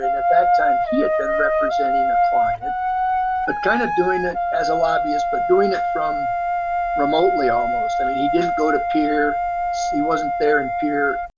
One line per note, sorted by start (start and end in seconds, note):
0.00 0.86 F5
0.86 1.69 D#5
1.69 2.56 F5
2.59 3.46 F#5
3.46 4.33 G#5
4.33 11.28 F5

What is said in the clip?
And at that time, he had been representing a client, but kind of doing it as a lobbyist, but doing it from remotely almost. I mean, he didn't go to Pierre, he wasn't there in Pierre